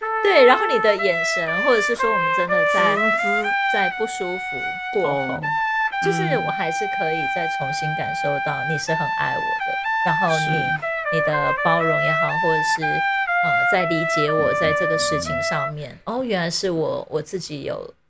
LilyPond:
\new Staff \with { instrumentName = "trumpet" } { \time 4/4 \tempo 4 = 122 a'2 e''4 d''4 | c''4 d''4 e''8 f''8 g''4 | fis''2. a''4 | g''1~ |
g''2 a''4. g''8 | a''4 g''4 e''8 d''8 c''8 d''8 | e''4 a''4 g''4 f''4 | e''4 d''2 e''4 | }